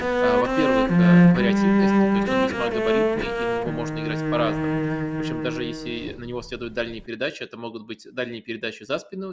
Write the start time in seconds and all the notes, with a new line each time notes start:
0.00 B3
0.45 C4
0.89 F3
1.37 G3
2.26 C4
2.51 A#3
2.71 A3
3.22 A#3
3.66 D#3